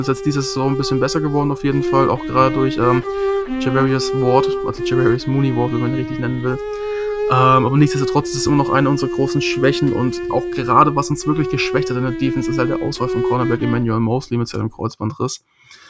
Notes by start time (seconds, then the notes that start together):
0.01 G4
1.70 F4
2.16 D#4
2.80 F4
3.03 G4
3.46 C4
3.87 G4
4.77 F4
5.19 D#4
6.47 G#4
7.76 F#4
8.20 F4
11.20 F#4
12.06 E4
12.96 F#4
13.39 E4
13.60 D4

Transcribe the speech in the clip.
Das ist jetzt dieses so ein bisschen besser geworden auf jeden Fall, auch gerade durch ähm, Javarius Ward, also Javarius Mooney Ward, wenn man ihn richtig nennen will. Ähm, aber nichtsdestotrotz ist es immer noch eine unserer großen Schwächen und auch gerade was uns wirklich geschwächt hat in der Defense ist halt der Auswahl von Cornerback Emmanuel Mosley mit seinem Kreuzbandriss.